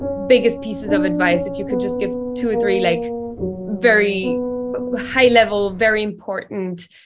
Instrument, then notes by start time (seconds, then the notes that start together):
tuba
0.00 C#4
0.87 D4
1.30 C#4
1.69 B3
2.52 A#3
3.39 F#3
4.22 B3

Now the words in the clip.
biggest pieces of advice if you could just give two or three like very high level very important